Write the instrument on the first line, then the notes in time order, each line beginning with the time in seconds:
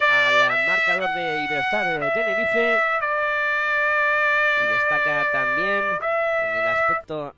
trumpet
0.00 D5
0.49 E5
1.00 F#5
2.00 E5
3.00 D5
6.01 E5